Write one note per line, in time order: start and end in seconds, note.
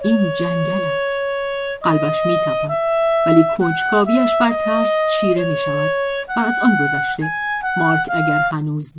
0.00 1.79 C#5
1.81 2.68 D#5
2.68 3.57 E5
3.59 4.03 F#5
4.04 4.47 E5
4.47 5.36 D#5
5.36 6.26 C#5
6.27 7.16 F#5
7.20 7.62 G#5
7.62 8.06 F#5
8.07 8.51 F5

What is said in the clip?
این جنگل است. قلبش میتپد ولی کنجکاویش بر ترس چیره می شود و از آن گذشته. مارک اگر هنوز